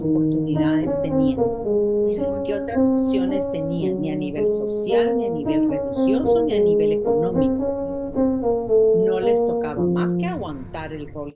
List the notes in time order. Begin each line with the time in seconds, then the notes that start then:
0.00 D#3
0.55 D#4
0.85 C#4
1.10 C4
1.37 A#3
1.64 G#3
2.17 C#4
2.74 C4
3.28 C#4
3.80 F#3
4.35 G#3
4.89 A#3
5.45 D#4
5.68 C#4
5.95 C4
6.24 A#3
6.49 G#3
7.04 A#3
7.34 C4
7.58 C#4
8.15 C4
8.42 A#3
8.68 A3
9.22 A#3
9.76 F3